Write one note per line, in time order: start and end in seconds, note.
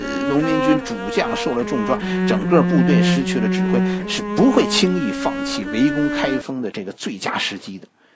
0.00 0.40 C#4
0.40 0.79 C4
0.79 1.59 A#3
1.60 2.00 G#3
2.01 2.41 F#3
2.42 3.19 F3
3.19 3.99 F#3
4.02 4.82 G#3
4.82 5.62 C#4
5.64 6.41 D4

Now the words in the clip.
农民军主将受了重创，整个部队失去了指挥，是不会轻易放弃围攻开封的这个最佳时机的。